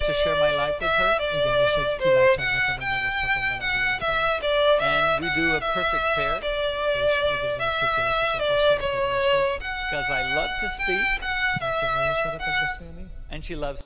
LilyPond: \new Staff \with { instrumentName = "violin" } { \time 4/4 \tempo 4 = 150 d''2 e''4 d''4~ | d''4 c''4 fis''4 g''4~ | g''4 fis''4 e''4 d''4 | e''4 fis''4 e''2 |
d''2. e''4~ | e''4 d''4 cis''2 | fis''2. g''4 | fis''4 e''2 fis''4 | }